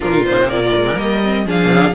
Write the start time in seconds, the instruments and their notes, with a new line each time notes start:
0.00 cello A#2, viola D4, violin F4 A#4
0.25 viola D#4, violin C5
0.44 cello A#3, viola F4, violin A#4 D5
0.76 cello G#3
0.95 cello G3, viola A#3, violin D#5
1.23 viola C4
1.45 cello F3, viola D4, violin G#4 F5